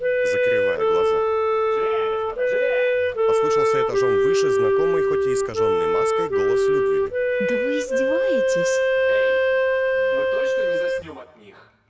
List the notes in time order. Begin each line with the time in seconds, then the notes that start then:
0.00 B4
0.77 A4
2.35 B4
3.15 A4
3.91 G4
5.53 A4
6.29 G4
7.10 B4
7.87 C5